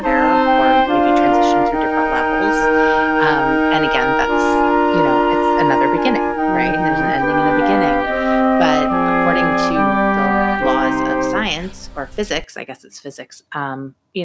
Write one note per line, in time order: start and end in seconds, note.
0.00 0.85 C4
0.00 0.85 D#4
0.00 1.29 C5
0.00 0.44 A5
0.45 0.87 G5
0.85 1.70 D4
0.85 1.70 F4
0.85 1.72 F5
1.30 7.18 A#4
1.71 4.24 D#4
1.71 2.56 D#4
1.71 4.26 G5
2.58 3.36 D#3
3.36 4.20 D#4
4.26 6.36 D4
4.26 6.35 F4
4.26 4.70 G#5
4.70 5.96 A#5
5.96 6.36 G#5
6.35 7.20 D#4
6.35 7.19 D#4
6.35 7.60 G5
7.18 8.03 B3
7.18 8.05 D4
7.18 8.87 G4
7.60 8.02 F5
8.03 10.15 C4
8.03 8.89 C4
8.03 8.88 D#5
8.88 9.74 F3
8.88 9.73 G#4
8.88 10.57 D5
9.73 10.58 G3
9.73 11.42 G4
10.15 10.57 B3
10.58 11.43 C3
10.58 11.43 D#4
10.58 11.44 C5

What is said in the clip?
there or maybe transition through different levels. Um, and again, that's you know, it's another beginning, right? There's an Mhm. ending and a beginning. But according to the laws of science or physics, I guess it's physics, um, you